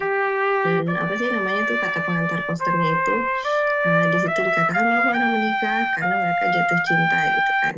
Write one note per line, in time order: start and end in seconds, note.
0.00 0.85 G4
0.87 2.58 D5
2.59 3.44 C5
3.44 4.27 D5
4.27 4.70 E5
4.73 5.13 F5
5.13 5.98 G5
6.00 6.86 F5
6.86 7.71 G5